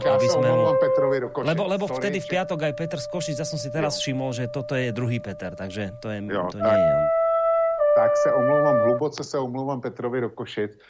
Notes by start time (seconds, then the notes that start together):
0.00 C5
1.20 D5
6.59 E5
7.79 D5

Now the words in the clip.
Tak ja aby sme mu... Petrovi do Košic. Lebo, lebo vtedy v piatok aj Petr z Košic, ja som si teraz jo. všimol, že toto je druhý Peter, takže to, je, jo, to tak, nie je on. Tak se omlouvám, hluboce se omlouvám Petrovi do Košic,